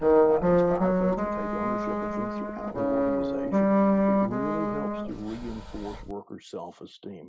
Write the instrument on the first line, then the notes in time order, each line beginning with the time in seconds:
bassoon
0.00 D#3
0.41 F3
0.79 F#3
1.16 G#3
2.73 C#3
3.51 G3
4.29 G#3